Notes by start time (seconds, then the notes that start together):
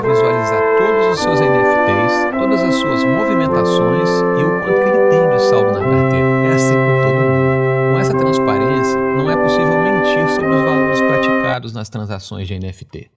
0.00 A3 E4 A4 C5
1.16 B3 D4 G4 D5
1.75 F4
2.31 C4 E4 E5
3.47 F3 A4 D5
4.63 G3 B3 G4
5.80 C3 C4 E5
8.11 C4 E4 C5
9.25 B3 D4 D5
10.41 C4 D#5